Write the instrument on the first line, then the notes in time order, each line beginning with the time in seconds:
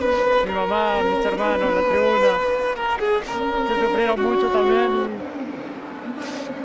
violin
0.00 B4
0.47 A#4
1.37 B4
2.75 A#4
2.99 G#4
3.26 A#4
4.16 F#4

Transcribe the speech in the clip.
mi mamá, mis hermanos en la tribuna, que sufrieron mucho también y